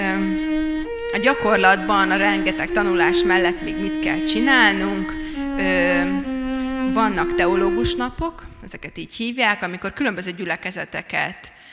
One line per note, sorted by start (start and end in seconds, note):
0.00 0.85 D#4
0.85 1.74 A#4
1.75 2.65 D#4
2.67 3.56 F4
3.56 5.33 D#4
5.33 6.23 C#4
6.23 7.13 C4
7.15 8.04 F4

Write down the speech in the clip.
A gyakorlatban a rengeteg tanulás mellett még mit kell csinálnunk? Vannak teológus napok, ezeket így hívják, amikor különböző gyülekezeteket